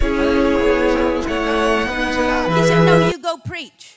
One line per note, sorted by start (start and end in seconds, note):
0.00 0.59 C#4
0.00 1.89 E4
0.00 1.27 G#4
0.00 1.24 C#5
0.59 1.21 B3
1.27 1.86 A3
1.27 1.88 C#5
1.27 2.49 F#5
1.86 2.46 B3
1.86 2.52 D#4
1.86 3.12 B4
2.46 3.09 E3
2.46 3.12 G#4
2.46 3.12 E5